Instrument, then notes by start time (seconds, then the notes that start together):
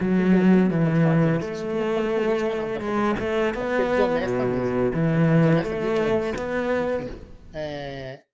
cello
0.00 F#3
0.70 E3
1.40 A3
2.80 G#3
3.19 A3
3.54 B3
4.21 B2
4.93 E3
5.62 A3
6.36 B3